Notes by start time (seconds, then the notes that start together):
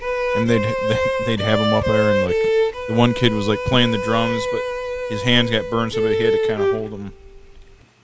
0.00 B4
0.46 C5
1.38 D5
1.81 C5
2.26 A4
2.73 B4
5.92 A4
6.56 G4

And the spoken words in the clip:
and they'd they'd have them up there, and like the one kid was like playing the drums, but his hands got burned, so he had to kind of hold them.